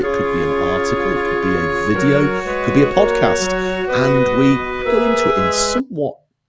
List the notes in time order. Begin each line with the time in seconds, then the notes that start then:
0.00 C#3 F4 G#4 C#5
1.93 F#3 F#4 A#4
2.44 G#3 B4
2.92 A#3 C#5
3.39 F#3
3.87 B3 B4 D#5
4.83 A#3 G#4 E5
5.35 G#3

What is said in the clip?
It could be an article, it could be a video, it could be a podcast, and we go into it in somewhat